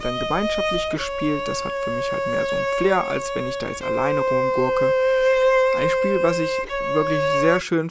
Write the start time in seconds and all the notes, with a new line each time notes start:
0.00 D#5
0.97 C#5
3.81 C5
6.68 C#5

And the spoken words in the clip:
dann gemeinschaftlich gespielt, das hat für mich halt mehr so ein Flair, als wenn ich da jetzt alleine rumgurke. Ein Spiel, was ich wirklich sehr schön